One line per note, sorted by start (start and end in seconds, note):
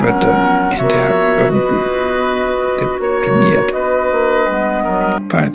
0.00 0.78 F#3
0.00 0.75 C#4
0.00 0.74 A#4
0.00 0.77 F#5
0.75 4.45 F#4
0.75 1.52 C#5
0.75 1.50 E5
0.81 1.52 A#3
1.50 2.99 B3
1.50 3.00 B4
1.50 2.98 D#5
2.99 3.73 A#3
2.99 3.71 C#5
2.99 3.73 C#5
3.71 4.11 B3
3.71 4.83 B4
3.71 5.18 D#5
4.11 4.48 A#3
4.48 4.85 G#3
4.48 5.18 B3
4.83 5.18 F#3
4.83 5.18 A#4